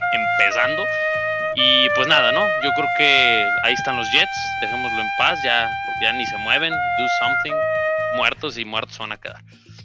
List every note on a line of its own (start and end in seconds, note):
0.00 0.50 F5
0.50 1.56 D#5
1.57 2.08 D5
2.08 2.61 D#5
2.61 3.64 F5
3.64 6.67 G5
6.69 7.48 F5
7.49 8.28 D#5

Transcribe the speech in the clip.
empezando. Y pues nada, ¿no? Yo creo que ahí están los Jets, dejémoslo en paz, ya, porque ya ni se mueven, do something, muertos y muertos van a quedar.